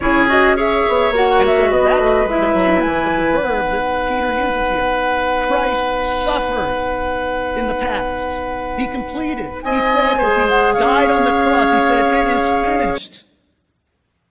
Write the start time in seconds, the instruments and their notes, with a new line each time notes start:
0.00 bassoon C#4, clarinet E4, oboe G#4, flute C#5
0.28 clarinet F#4, flute D#5
0.56 clarinet G#4, oboe C#5, flute E5
0.88 bassoon B3
1.10 bassoon A#3, clarinet F#4, flute F#5
1.46 flute E5
1.71 bassoon B3, oboe B4, flute D#5
1.98 bassoon A3
2.25 bassoon G#3, clarinet E4, flute E5
2.53 bassoon F#3
2.81 bassoon E3, flute G#5
3.37 bassoon B3, clarinet D#4, flute F#5
9.62 bassoon C4, oboe D#5, flute G#5
10.17 bassoon G#3, clarinet G#4, oboe C5
10.48 flute F#5
10.73 bassoon C#4, oboe C#5, flute F5